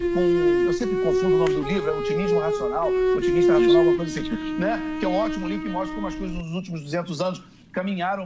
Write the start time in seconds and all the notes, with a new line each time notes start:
0.00 F4
0.80 F#4
1.62 G#4
2.82 F#4
3.19 F4
3.98 D#4